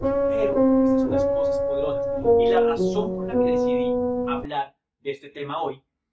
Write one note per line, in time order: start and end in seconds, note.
0.02 0.54 C#4
0.54 1.10 C4
1.10 2.21 C#4
2.24 2.77 A#3
2.77 3.32 F#3
3.32 4.43 B3